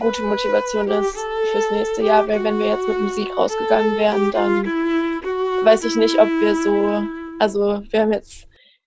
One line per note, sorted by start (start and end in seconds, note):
0.00 0.87 B4
0.87 1.15 G4
1.15 2.00 A4
2.00 2.29 G4
2.33 3.48 F#4
3.48 4.06 A4
4.10 4.35 G4
4.35 4.64 F4
4.64 5.23 E4
5.23 5.81 F#4
5.81 7.56 E4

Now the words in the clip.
gute Motivation ist fürs nächste Jahr, weil wenn wir jetzt mit dem Sieg rausgegangen wären, dann weiß ich nicht, ob wir so, also wir haben jetzt